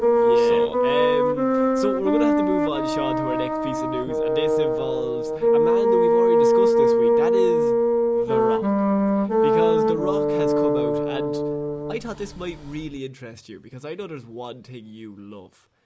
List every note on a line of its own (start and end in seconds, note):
0.00 0.67 A#3
0.71 1.35 B3
1.35 2.02 C4
2.03 2.70 D4
2.71 4.05 D#4
4.05 5.39 D#3
5.39 8.26 A#3
8.26 8.60 A3
8.60 9.28 G3
9.28 9.94 A3
9.94 11.97 D3